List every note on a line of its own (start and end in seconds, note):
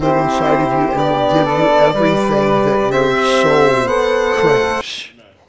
0.00 0.95 C4
0.00 0.95 E4
0.00 1.45 G4
0.00 0.98 C5
0.95 1.92 B3
0.95 1.92 D4
0.95 2.91 D5
1.45 1.93 A4
1.92 2.89 G3
1.92 3.87 G4
1.92 2.91 B4
2.90 3.86 C4
2.90 4.81 C5
2.90 3.87 E5
3.86 4.34 B3
3.86 4.81 A4
3.86 4.81 F#5
4.35 4.81 A3